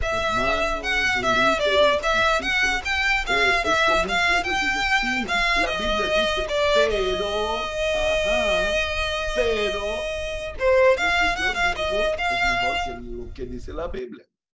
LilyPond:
\new Staff \with { instrumentName = "violin" } { \time 4/4 \tempo 4 = 148 e''2 fis''4 e''4 | d''4 e''4 fis''4 g''4 | f''4 e''4 f''4 g''4~ | g''4 f''4 dis''2 |
d''4 dis''2.~ | dis''1~ | dis''2 c''4 f''4 | fis''8 f''8 dis''4 f''2 | }